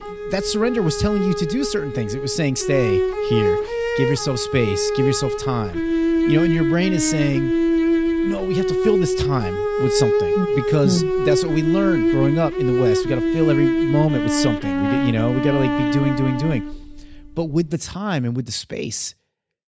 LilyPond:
\new Staff \with { instrumentName = "viola" } { \time 4/4 \tempo 4 = 115 gis'1~ | gis'4 fis'4 gis'4 ais'4 | gis'2. e'4~ | e'4 dis'4 e'2 |
fis'2 gis'2~ | gis'4 fis'4 e'2 | fis'4 e'2 d'4 | cis'4 d'2. | }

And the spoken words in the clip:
that surrender was telling you to do certain things. It was saying, "Stay here, give yourself space, give yourself time." You know, and your brain is saying, "No, we have to fill this time with something mm-hmm. because mm-hmm. that's what we learned growing up in the West. We got to fill every moment with something. We get, you know, we got to like be doing, doing, doing." But with the time and with the space,